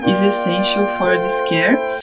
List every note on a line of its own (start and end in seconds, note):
0.00 1.00 A#3
0.00 1.52 F4
0.00 1.00 D5
0.00 2.01 G5
1.00 2.01 A3
1.00 2.00 C5
1.52 2.01 E4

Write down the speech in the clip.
is essential for this care